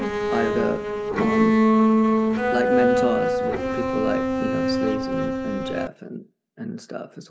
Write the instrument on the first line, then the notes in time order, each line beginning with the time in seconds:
double bass
0.00 G#3
1.19 A3
2.36 B3
3.54 C4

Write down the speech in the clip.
either um, like mentors with people like you know Sleaze and, and Jeff and and stuff as